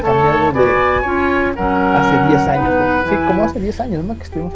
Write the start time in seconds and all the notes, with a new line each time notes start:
0.00 A3 A4 C#5 A5
0.52 B3 F#4 D5 G#5
1.01 C#4 F4 C#5
1.55 F#3 C#4 A#4 F#5
2.53 B3 D#4 B4
3.02 E3 E4 G#5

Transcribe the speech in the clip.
cambiado de hace 10 años, porque sí, como hace 10 años, ¿no? Que estuvimos